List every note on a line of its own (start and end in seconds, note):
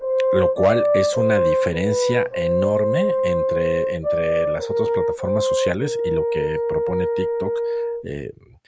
0.00 0.55 C5
0.55 1.13 D5
1.13 1.70 C5
1.71 2.29 B4
2.31 4.03 C5
4.03 4.59 D5
4.59 5.17 A#4
5.18 5.76 C5
5.78 8.07 A#4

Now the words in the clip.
lo cual es una diferencia enorme entre, entre las otras plataformas sociales y lo que propone TikTok. Eh,